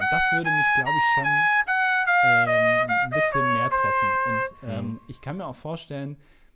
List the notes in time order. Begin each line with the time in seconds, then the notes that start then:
0.00 F#5
0.44 G#5
0.85 A#5
1.23 G#5
1.66 F#5
2.06 F5
2.46 D#5
2.88 F5
3.11 D#5
3.32 C#5
3.71 C5